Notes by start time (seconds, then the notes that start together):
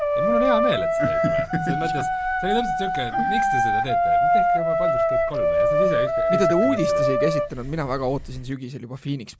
0.00 D5
0.73 E5
1.47 F#5
3.12 G5
3.86 F5
4.58 E5
5.32 D5
6.06 E5
6.76 D5